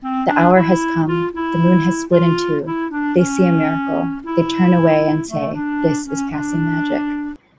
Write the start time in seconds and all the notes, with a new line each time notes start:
0.02 C4
0.27 D4
0.53 E4
1.05 F4
1.32 E4
2.08 F4
2.64 E4
2.90 D4
3.16 C#4
4.23 E4
5.28 A3
5.53 D4
6.04 C#4
6.30 D4